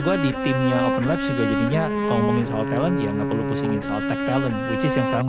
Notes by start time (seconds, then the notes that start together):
0.00 C#4
0.32 C4
1.04 C#4
1.71 G#3
2.43 C#3
3.82 C#4
4.50 C4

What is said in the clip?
gua di timnya Open Labs juga jadinya kalau ngomongin soal talent ya nggak perlu pusingin soal tech talent which is yang sekarang